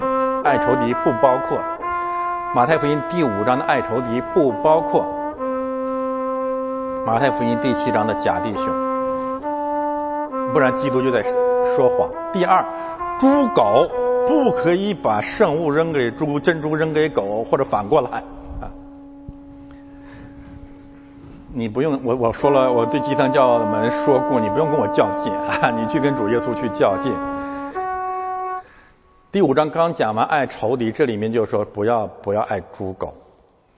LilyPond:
\new Staff \with { instrumentName = "trombone" } { \time 4/4 \tempo 4 = 67 c'8 d'8 e'4 f'4 e'4~ | e'4 d'4 c'2 | d'4. c'4 d'4 c'8~ | c'8 b4 e'4 f'4 b8~ |
b8 cis'2.~ cis'8~ | cis'1~ | cis'4 d'2.~ | d'2 cis'4 fis'4 | }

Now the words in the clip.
爱仇敌不包括马太福音第五章的爱仇敌，不包括马太福音第七章的假弟兄。不然，基督就在说谎。第二，猪狗不可以把圣物扔给猪，珍珠扔给狗，或者反过来啊。你不用我我说了，我对基督教的门说过，你不用跟我较劲啊， 你去跟主耶稣去较劲。第五章刚讲完爱仇敌，这里面就说不要不要爱猪狗。